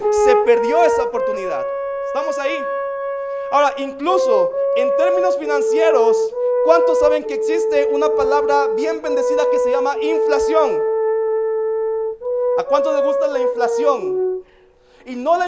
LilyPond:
\new Staff \with { instrumentName = "horn" } { \time 4/4 \tempo 4 = 133 gis'4 ais'4. c''8 cis''4~ | cis''1~ | cis''4 c''4 cis''2 | a'2 b'2 |
a'1 | b'2 a'2~ | a'2. b'4 | cis''4. b'8 ais'4 fis'4 | }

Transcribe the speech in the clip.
se perdió esa oportunidad. ¿Estamos ahí? Ahora, incluso en términos financieros, ¿cuántos saben que existe una palabra bien bendecida que se llama inflación? ¿A cuántos les gusta la inflación? Y no la